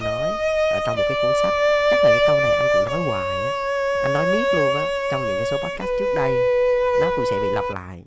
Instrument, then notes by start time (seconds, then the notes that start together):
violin
0.00 D#5
0.96 D5
2.88 C#5
5.80 B4